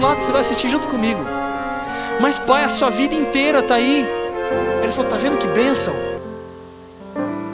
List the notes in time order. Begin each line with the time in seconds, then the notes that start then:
0.00 G#3 G#4 C5 D#5
0.30 A#3 A#4
0.61 C4 D#4 G#4
0.94 G#3 C4
1.22 C#4 F5
1.54 C4
1.85 A#3 A#4 F#5
2.46 A3 C4 C5 F5
2.76 F4 D#5
3.10 A#3 C#5
3.40 C4 A4
3.70 C#4 A#4
4.01 D#4
4.31 F4 A4 C5
4.94 A#3 A#4 C#5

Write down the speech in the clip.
lado, você vai assistir junto comigo. Mas, pai, a sua vida inteira está aí. Ele falou: está vendo que bênção?